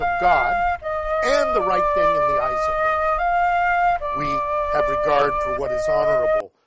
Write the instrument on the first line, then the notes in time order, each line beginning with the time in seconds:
flute
0.00 F5
0.81 D#5
1.60 D5
2.40 D#5
3.18 F5
4.00 D5
5.61 D#5